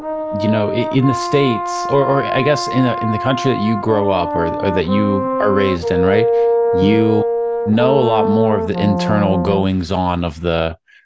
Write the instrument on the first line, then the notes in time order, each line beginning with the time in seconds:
trombone
0.00 D#4
0.97 F4
3.86 D4
4.83 C4
5.78 A#3
7.74 A3
8.70 F3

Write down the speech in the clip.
You know, in the States, or or I guess in a, in the country that you grow up or or that you are raised in, right? Mhm. You know a lot more of the internal goings on of the